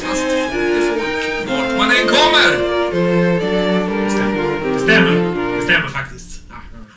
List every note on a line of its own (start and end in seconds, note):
0.00 0.49 C4
0.00 0.48 D#4
0.00 0.50 C5
0.00 0.97 G#5
0.49 0.97 D4
0.49 0.95 F4
0.49 1.47 A#4
0.95 1.43 D#4
0.95 1.46 D#4
0.95 1.46 G5
1.46 2.43 A3
1.46 1.95 C4
1.46 2.69 C5
1.46 1.93 F5
1.93 3.40 F4
1.93 2.41 D#5
2.43 2.91 A#3
2.43 2.91 D5
2.70 2.90 A#4
2.90 3.40 F3
2.90 4.11 A4
2.90 3.39 C5
3.39 3.87 F#3
3.39 4.61 D4
3.39 3.87 D5
3.87 4.34 G3
3.87 4.84 A#4
4.12 4.36 G4
4.34 4.58 D3
4.34 4.60 F4
4.58 4.83 D#3
4.58 5.09 C4
4.58 5.09 G4
4.85 5.33 F3
4.85 5.35 A4
5.09 5.21 D4
5.09 5.82 F4
5.21 5.32 D#4
5.32 5.82 A#2
5.32 5.81 D4
5.32 5.84 A#4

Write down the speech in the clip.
fast folk är folk. Vart man än kommer! Ja, det, det stämmer. Det stämmer. Det stämmer faktiskt. Ja, ja,